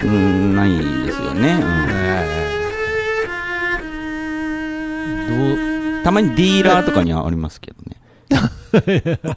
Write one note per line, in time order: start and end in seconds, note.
0.00 0.52 G#4
0.52 0.79 F4
0.81 1.08 D#4
1.10 1.36 C#4
1.36 1.61 D#4
1.61 1.88 F4
1.90 2.17 F#4
2.17 2.70 G#4
2.70 3.24 A4
3.25 3.79 F4
3.80 6.48 D#4
6.48 7.02 D4